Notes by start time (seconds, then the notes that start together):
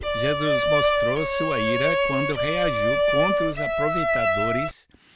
0.03 D5
1.16 C#5
2.35 D5
3.56 E5